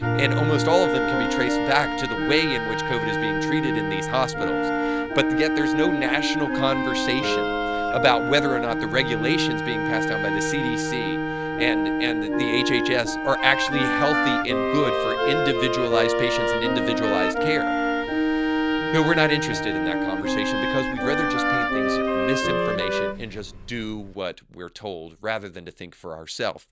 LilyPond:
<<
  \new Staff \with { instrumentName = "clarinet" } { \time 4/4 \tempo 4 = 83 f''2. g''4~ | g''2 f''4 g''4~ | g''4 gis''16 g''8. f''2 | g''1~ |
g''4 gis''4 g''4. f''8 | dis''4 f''8 dis''8 d''4 dis''4 | f''4 g''2. | gis''4 g''8 f''8 dis''4 d''4 | }
  \new Staff \with { instrumentName = "oboe" } { \time 4/4 ais'1~ | ais'1~ | ais'4 c''2 ais'4~ | ais'1~ |
ais'2~ ais'8 c''8 d''4 | c''2 ais'4. a'8 | ais'1 | c''4 d''4. c''4 b'8 | }
  \new Staff \with { instrumentName = "clarinet" } { \time 4/4 d'2. dis'4~ | dis'2 d'4 dis'4~ | dis'2. d'4 | dis'1~ |
dis'4 f'4 dis'4 d'4 | g'4 f'2 dis'4 | d'4 dis'2.~ | dis'4 d'4 g'4 gis'8 g'8 | }
  \new Staff \with { instrumentName = "tuba" } { \time 4/4 ais,4 ais8 c'8 d'8 ais8 dis4~ | dis2 ais4 dis'4 | d'4 c'4 gis4 ais4 | dis1 |
dis'4 d'4 dis'4 b4 | c'8 ais8 a4 ais4 c'4 | ais4 dis'4 dis4 dis'8 d'8 | c'4 b4 c'4 f8 g8 | }
>>